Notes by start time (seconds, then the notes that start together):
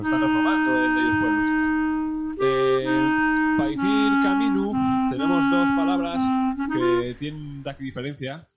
0.00 D#4
2.37 G4
2.82 D#4
3.73 C#4
4.69 C4
5.15 C#4
6.11 C4
6.55 C#4
6.68 D#4
6.78 F4